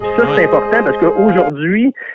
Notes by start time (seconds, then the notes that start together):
0.00 G#3 G#4 C5 D#5
1.14 F5